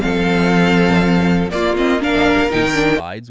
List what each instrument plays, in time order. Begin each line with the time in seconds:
0.00 cello F3, viola C4, violin A4 F5
1.50 viola A#3, cello A#3, violin F4 D5
1.75 viola C4, violin D#5
2.00 viola D4, violin A#4 F5
2.50 cello D#3, viola D#4, violin G5
2.73 viola D4